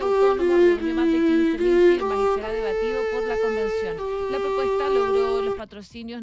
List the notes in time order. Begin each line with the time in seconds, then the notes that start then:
0.00 G4
0.38 F4
0.80 E4
1.58 F4
1.99 G4
2.42 A4
3.98 G4